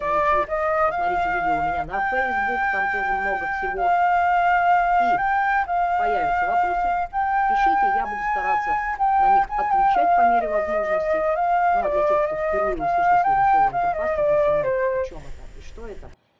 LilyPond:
\new Staff \with { instrumentName = "flute" } { \time 4/4 \tempo 4 = 127 d''4 dis''4 f''2 | g''1 | f''2. g''4 | f''2. g''4~ |
g''4 gis''2 g''4 | gis''8 g''8 f''4 dis''2 | f''4 d''4 dis''4 f''4 | g''4 f''8 dis''8 d''4 c''4 | }